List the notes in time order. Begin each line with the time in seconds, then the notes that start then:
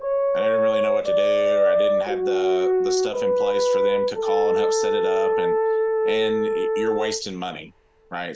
0.00 C#5
1.04 D5
2.07 F#4
3.12 B4
4.14 A4